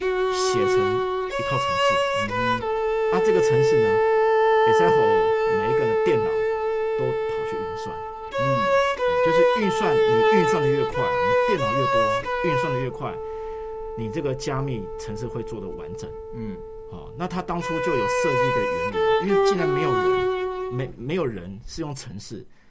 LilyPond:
\new Staff \with { instrumentName = "violin" } { \time 4/4 \tempo 4 = 92 fis'2 cis''4. b'8 | a'1~ | a'1~ | a'8. cis''4 b'4 a'4~ a'16~ |
a'8. b'4 cis''4 b'4 a'16~ | a'1~ | a'2. b'4~ | b'4 a'8 g'8 fis'2 | }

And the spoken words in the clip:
写成一套程式，嗯哼，啊，这个程式呢，也在吼每一个人的电脑都跑去运算，嗯。就是运算，你运算的越快啊，你电脑越多，运算的越快，你这个加密程式会做的完整。嗯，好，那他当初就有设计一个原理哦，因为既然没有人，没没有人是用程式，